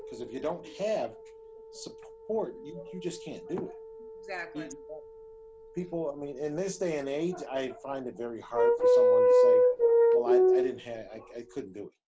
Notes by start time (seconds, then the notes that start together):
0.00 A4
8.55 A#4
8.80 B4
9.79 A#4
10.26 F#4